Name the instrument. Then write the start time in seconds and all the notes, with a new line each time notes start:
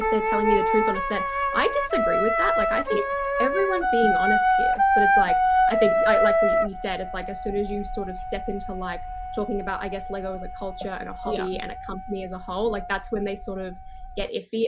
flute
0.00 A4
0.94 C#5
1.89 E5
2.85 C#5
3.80 F#5
4.77 G5
5.26 F#5
5.70 E5
6.64 F#5